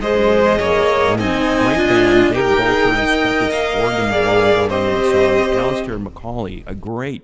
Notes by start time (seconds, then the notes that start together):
0.00 G#3 G#4 C5 D#5
0.58 A#3 C#5
1.18 C4 D#4 D#5 G#5
1.75 D4 F4
2.33 D#4 G4 A#4 G5
2.63 G#4
2.93 A#4 D#5
3.51 A#3 F5
4.10 G#4 D5
4.69 C4 G4 C5 D#5